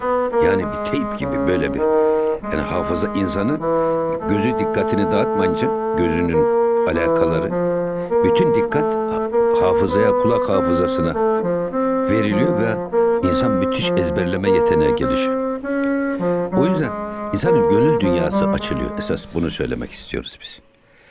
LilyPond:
\new Staff \with { instrumentName = "bassoon" } { \time 4/4 \tempo 4 = 100 b8 ais8 gis4 cis4 dis4 | gis2 e4 a4~ | a2~ a8 ais4 e8~ | e8 f4 ais4 a4 ais8~ |
ais8 b4 c'4 a8 f8 c'8~ | c'8 f4 ais8 c'4 f4 | ais4 c'4 cis'4 f8 fis8 | gis4 ais4 f8 g8 gis4 | }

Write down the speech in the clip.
Yani bir teyp gibi böyle bir. Yani hafıza insanın gözü dikkatini dağıtmayınca gözünün alakaları bütün dikkat ha- hafızaya, kulak hafızasına veriliyor ve insan müthiş ezberleme yeteneği gelişiyor. O yüzden insanın gönül dünyası açılıyor. Esas bunu söylemek istiyoruz biz.